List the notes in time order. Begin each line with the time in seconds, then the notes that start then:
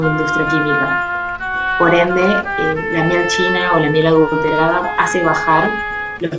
0.01 F4
1.38 F#4
2.08 F4
2.44 G4
2.75 A4
4.14 A#4
4.82 G#4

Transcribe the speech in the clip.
una industria química. Por ende, eh, la miel china o la miel adulterada hace bajar los